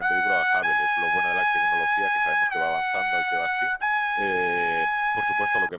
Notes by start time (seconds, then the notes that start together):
0.00 F#5
0.62 G#5
2.50 F#5
3.80 G#5